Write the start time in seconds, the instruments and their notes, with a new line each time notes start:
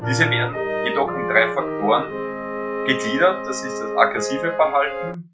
0.00 tuba A#2, trombone D4, horn F4, trumpet A#4
0.51 tuba G3, trombone D#4, horn A#4, trumpet D#5
1.04 tuba F3, trombone F4, horn G#4, trumpet D5
1.53 tuba D#3, trombone G4, horn A#4
1.59 trumpet D#5
2.07 tuba G#3, trombone C4, horn G#4
4.12 trombone G#4, horn C5
4.62 tuba C#4, horn C#5, trumpet F5
4.88 horn C5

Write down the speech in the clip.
Diese werden jedoch in drei Faktoren gegliedert. Das ist das aggressive Verhalten,